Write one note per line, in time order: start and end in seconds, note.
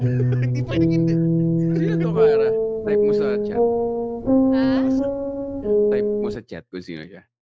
0.00 0.71 B2
0.73 2.14 E3
2.14 2.84 A3
2.84 3.54 G#3
3.54 4.24 A#3
4.26 4.96 C4
4.96 5.63 C#4
5.63 6.34 G#3